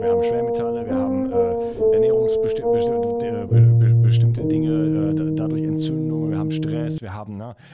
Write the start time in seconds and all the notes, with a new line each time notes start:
0.00 A#3
0.89 C4
1.31 A#3
1.78 A3
2.61 A#3
3.50 A#2
4.39 D#3